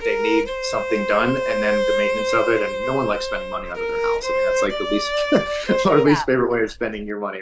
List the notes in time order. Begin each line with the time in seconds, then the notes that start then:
0.00 A#4
0.45 C5
3.74 A#4
4.22 C5
4.69 D5
5.66 C5
5.87 A#4